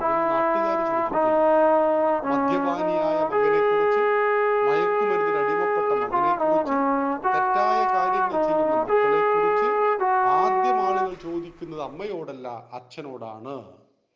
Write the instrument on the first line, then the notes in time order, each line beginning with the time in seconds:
trombone
0.00 E4
1.13 D#4
2.22 C#4
2.76 D#4
3.31 G#4
6.11 F4
6.38 D#4
6.65 C#4
7.23 F#4
8.31 D#4
8.88 G#4
9.99 F#4